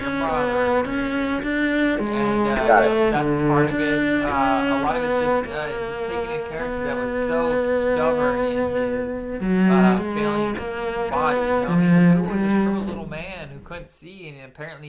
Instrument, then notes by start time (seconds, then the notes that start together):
cello
0.00 C#4
0.28 B3
0.84 C#4
1.42 D4
1.99 G#3
2.59 A3
3.15 D3
3.70 D4
4.31 C#4
4.86 B3
5.44 A#3
6.58 B3
9.40 F#3
9.97 G#3
10.58 A#3
11.13 B3
11.67 F3
12.30 G3